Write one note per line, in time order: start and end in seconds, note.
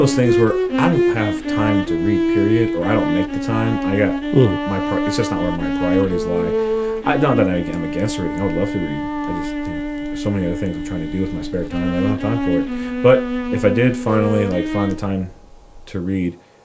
0.00 0.23 C#4
0.23 0.47 F4
0.47 0.69 F#4
0.69 0.93 C4
0.93 1.15 F4
1.15 1.39 D#4
1.44 1.86 D4
1.86 2.80 E4
2.81 3.28 D4
3.28 4.21 C#4
4.21 5.59 D4
5.59 6.06 C#4
6.08 7.02 A3
7.04 7.51 C#4
7.51 11.70 D4
11.70 12.17 C4
12.19 12.66 C#4
12.67 14.07 B3
14.07 14.51 A#3
14.51 14.98 D#4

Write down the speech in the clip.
those things where I don't have time to read. Period, or I don't make the time. I got Mm. my it's just not where my priorities lie. I not that I'm against reading. I would love to read. I just you know so many other things I'm trying to do with my spare time. I don't have time for it. But if I did finally like find the time to read,